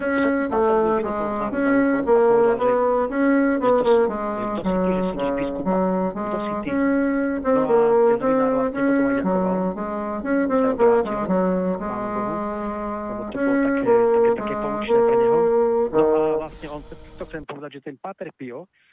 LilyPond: \new Staff \with { instrumentName = "bassoon" } { \time 4/4 \tempo 4 = 117 cis'4 a4 gis4 cis'4 | ais4 b4 cis'4 b8 ais8 | gis4 fis4 cis4 fis4 | gis4 cis'4. c'8 ais4 |
c'4 cis'4 fis4 gis4 | cis'8 c'8 ais8 gis8 fis4 gis4~ | gis2 cis'4 ais4 | gis4 ais2 dis4 | }